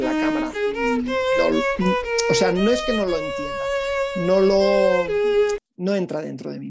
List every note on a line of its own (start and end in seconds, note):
0.00 0.51 D#4
0.53 0.74 G#4
0.74 0.99 A#4
1.07 1.52 C5
1.52 1.77 C#5
1.80 2.03 B4
2.03 2.54 A#4
2.55 3.06 D#5
3.07 4.59 C#5
4.59 5.07 C5
5.07 5.58 G#4